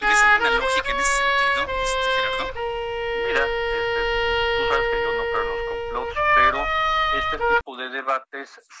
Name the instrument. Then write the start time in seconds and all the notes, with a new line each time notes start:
oboe
0.01 G#4
0.39 A#4
0.60 C5
0.84 C#5
1.67 C5
2.55 A#4
6.15 D5
6.53 D#5
7.39 A#4